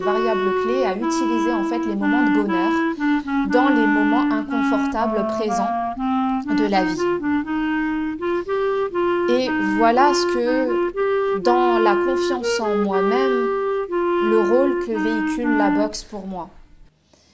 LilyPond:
\new Staff \with { instrumentName = "clarinet" } { \time 4/4 \tempo 4 = 121 fis'2 e'2 | d'4 e'4 d'8 cis'8 d'4~ | d'4 cis'4 a4 ais4 | c'4 d'8 dis'8 f'8 d'8 dis'4~ |
dis'8 f'8 g'4 f'4 dis'4 | f'4 dis'8 f'8 g'4 f'4~ | f'4 ais'8 gis'8 g'2 | f'2 dis'4 d'4 | }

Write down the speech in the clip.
variable clé, à utiliser en fait les moments de bonheur dans les moments inconfortables présents de la vie. Et voilà ce que, dans la confiance en moi-même, le rôle que véhicule la boxe pour moi.